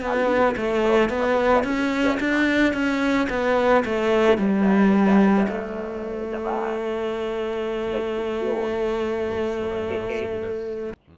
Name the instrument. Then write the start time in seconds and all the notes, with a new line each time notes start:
cello
0.00 B3
0.56 A3
1.09 B3
1.64 C#4
2.19 D4
2.73 C#4
3.29 B3
3.85 A3
4.37 G3
5.48 A3